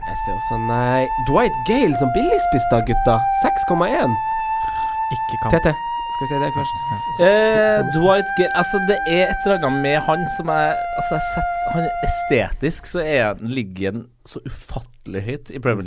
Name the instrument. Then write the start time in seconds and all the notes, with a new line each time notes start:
flute
0.00 A5
1.90 F5
2.87 G5
3.81 A5
5.70 A#5
7.60 G5
10.45 F5